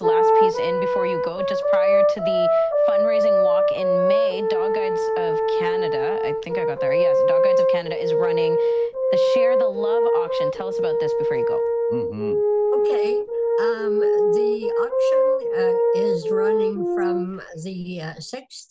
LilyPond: \new Staff \with { instrumentName = "horn" } { \time 4/4 \tempo 4 = 111 a'4 b'4. cis''8 d''4 | e''4 d''2 cis''4 | a'1 | ais'8 c''2 ais'4.~ |
ais'8 c''4. ais'4 c''8 ais'8~ | ais'2~ ais'8 gis'4.~ | gis'8 ais'4 gis'4. ais'8 c''8~ | c''8 ais'4. a'4 f'4 | }